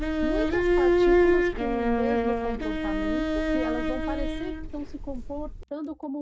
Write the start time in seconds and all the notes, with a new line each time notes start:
0.00 D#4
0.51 F4
1.57 A#3
2.60 D#4